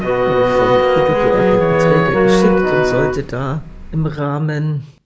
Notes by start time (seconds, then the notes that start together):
0.00 B2 B3 F#4 D#5
0.55 B3
0.80 A#3
1.07 G#3 G#4
1.33 F#3
1.58 E3 C#5
2.11 F#3 A#3 F#4
2.40 B4
2.62 B2 D#4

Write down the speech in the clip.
äh, vom übergeordneten Träger geschickt und sollte da im Rahmen